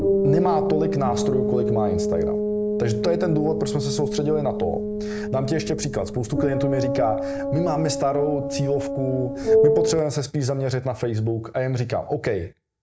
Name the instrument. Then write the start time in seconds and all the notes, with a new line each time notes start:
tuba
0.00 G3
1.02 G#3
6.33 C#4
9.44 A3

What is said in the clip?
nemá tolik nástrojů, kolik má Instagram. Takže to je ten důvod, proč jsme se soustředili na to. Dám ti ještě příklad. Spoustu klientů mi říká, my máme starou cílovku, my potřebujeme se spíš zaměřit na Facebook a jim říkám, OK,